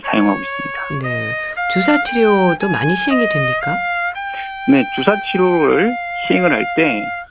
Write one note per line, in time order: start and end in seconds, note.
0.03 1.02 C#5
1.02 1.54 D#5
1.56 2.05 F5
2.05 2.57 G5
2.59 3.10 G#5
3.10 3.61 D#5
3.61 4.13 F5
4.14 5.69 G5
5.70 7.25 F5